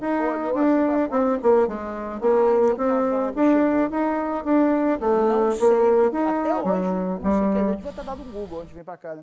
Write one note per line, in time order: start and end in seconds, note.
0.00 0.54 D#4
0.54 1.09 D4
1.10 1.38 C4
1.42 1.67 A#3
1.67 2.20 G#3
2.20 2.76 A#3
2.77 3.32 C4
3.36 3.90 D4
3.90 4.44 D#4
4.44 4.99 D4
5.00 5.55 A3
5.59 6.11 A#3
6.11 6.64 D#4
6.64 7.19 F#3
7.23 7.79 G3